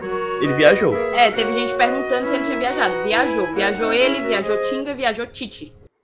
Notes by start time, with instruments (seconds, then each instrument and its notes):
0.00 double bass F#3, clarinet F#4, horn A#4, trumpet C#5
0.42 double bass B3, horn B4, trumpet D#5
0.90 double bass A#3, clarinet G#4, trumpet E5
1.11 double bass G#3
1.33 double bass A#3, clarinet F#4, horn C#5, trumpet F#5
1.78 double bass B3, trumpet D#5
2.01 horn B4
2.20 double bass C#4, clarinet E4, trumpet E5
2.44 horn A#4
2.66 double bass D#4, clarinet F#4, horn B4, trumpet F#5
3.09 clarinet E4, double bass E4, trumpet G#5
3.52 double bass A#3, horn C#5, trumpet F#5
3.74 double bass C4, clarinet D#4, horn D#5
3.97 double bass C#4, clarinet E4, horn G#4, trumpet E5
4.20 clarinet F#4, horn A#4
4.40 double bass G#3, clarinet G#4, horn C5, trumpet D#5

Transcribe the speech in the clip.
Ele viajou. É, teve gente perguntando se ele tinha viajado. Viajou. Viajou ele, viajou Tinga, viajou Tite.